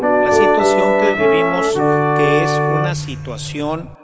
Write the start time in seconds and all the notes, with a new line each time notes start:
0.00 B3 D4 F#4 D5
0.31 A3
0.59 G3 B4 E5
1.17 A3 C#4 A4
1.74 D3 F#4 D5